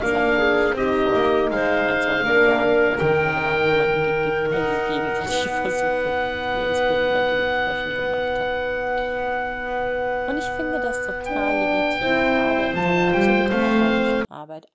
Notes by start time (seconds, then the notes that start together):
0.00 A#3 D4 A#4 F5
0.37 G#4
0.71 C4 G4 D#5
0.77 D#4
1.14 A#3
1.50 G#3 C5 F5
2.24 A#3 D4 A#4
2.98 D#3 D#4 G5
4.51 D#4 F#5
5.25 B3 B4
11.25 D4 G5
12.00 C4 E4 C5
12.73 F3 F4 A5
13.12 G3 G5
13.50 A3 C4 F5